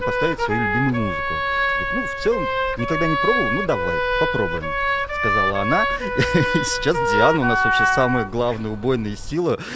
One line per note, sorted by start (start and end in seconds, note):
0.00 0.35 B4
0.38 0.48 A#4
0.48 0.93 G#4
0.93 2.30 C#5
2.30 2.77 C5
2.78 3.68 C#5
3.68 4.60 B4
4.61 5.07 C#5
5.07 5.53 D5
5.53 5.99 C#5
6.00 6.92 B4
6.93 7.39 A#4
7.40 8.33 F#4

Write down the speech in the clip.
поставить свою любимую музыку. Говорит, ну, в целом, никогда не пробовал, ну, давай, попробуем сказала она. И сейчас Диана у нас вообще самая главная убойная сила